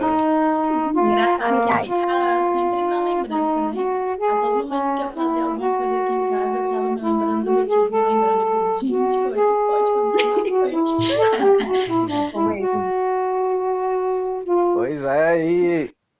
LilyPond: \new Staff \with { instrumentName = "saxophone" } { \time 4/4 \tempo 4 = 129 dis'2 f'4 ais4 | f'2. dis'4 | fis'4 gis'4 cis'4 e'4 | fis'2. e'4 |
fis'8 gis'8 a'2 fis'4 | gis'2~ gis'8 fis'8 e'4 | a'8 g'8 fis'8 e'8 d'8 e'8 fis'4~ | fis'2. f'4 | }